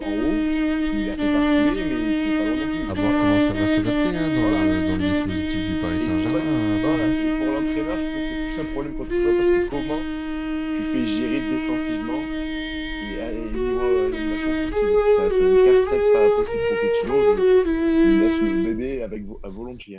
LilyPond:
\new Staff \with { instrumentName = "viola" } { \time 4/4 \tempo 4 = 102 dis'2 d'4 dis'4~ | dis'4 d'4 dis'8 d'8 dis'4~ | dis'8 d'8 dis'2.~ | dis'2.~ dis'8 f'8~ |
f'8 dis'2.~ dis'8~ | dis'2. fis'4 | dis'4 gis'4 fis'4 gis'4 | ais'4 gis'8 fis'8 e'2 | }